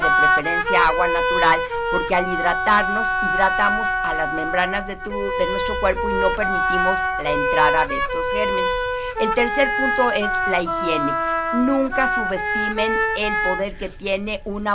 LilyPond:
\new Staff \with { instrumentName = "oboe" } { \time 4/4 \tempo 4 = 141 fis'4 gis'8 ais'8 b'2 | ais'4 fis'2.~ | fis'1 | b'2 ais'4 fis'4~ |
fis'4 b'4. cis''8 b'4~ | b'4. a'8 gis'2 | fis'4 e'2. | fis'4 gis'4 a'4 gis'4 | }